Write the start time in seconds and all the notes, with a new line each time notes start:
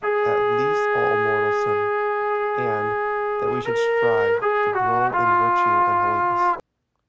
0.02 G#4
3.65 A#4
4.41 G#4
4.74 F#4
5.13 F4